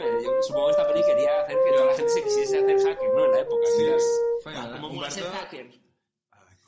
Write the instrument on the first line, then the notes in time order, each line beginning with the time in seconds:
horn
0.00 A#4
0.24 C5
0.51 D5
1.50 C5
1.98 A#4
2.22 G#4
2.45 G4
2.96 C5
3.46 A#4